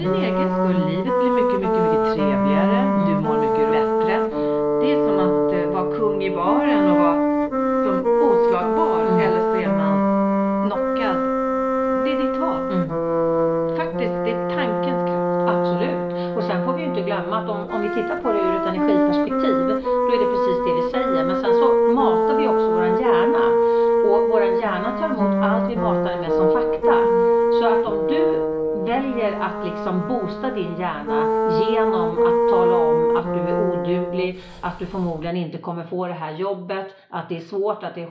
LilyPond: \new Staff \with { instrumentName = "bassoon" } { \time 4/4 \tempo 4 = 56 fis4 b8 a8 g4 a4 | d2 d'4 c'8 ais8 | a4 g4 c'2 | e4 f2.~ |
f8 f'8 e'8 d'8 c'8 b4 c'8 | ais8 a4 ais4. gis8 g8 | f8 dis8 ais4 dis4 gis4~ | gis4 a4 ais4 f4 | }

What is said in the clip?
din egen skull. Livet blir mycket, mycket, mycket trevligare. Du mår mycket bättre. Det är som att eh, vara kung i baren och vara som oslagbar Mm. eller så är man knockad. Det är ditt val. Mm. Faktiskt, det är tankens kraft. Absolut. Och sen får vi ju inte glömma att om, om vi tittar på det ur ett energiperspektiv, då är det precis det vi säger. Men sen så matar vi också våran hjärna. Och våran hjärna tar emot allt vi matar med som fakta. Så att om du väljer att liksom boosta din hjärna genom att tala om att du är oduglig, att du förmodligen inte kommer få det här jobbet, att det är svårt, att det är